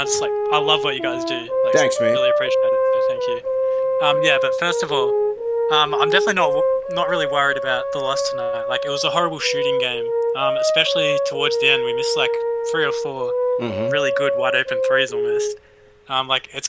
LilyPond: \new Staff \with { instrumentName = "horn" } { \time 4/4 \tempo 4 = 123 gis'2 e'4 c''4 | d''4 c''4. b'8 c''4~ | c''4. ais'8 gis'4 ais'4 | gis'4 c''4 cis''2~ |
cis''2.~ cis''16 b'8.~ | b'16 ais'4 dis''4 cis''4 ais'8.~ | ais'2. b'4 | cis''2 c''4 gis'4 | }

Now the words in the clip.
I just like, I love what you guys do. Like, Thanks, man. Really appreciate it. So thank you. Um, yeah, but first of all, um, I'm definitely not not really worried about the loss tonight. Like it was a horrible shooting game, um, especially towards the end. We missed like three or 4 mm-hmm. really good wide open threes almost. Um, like it's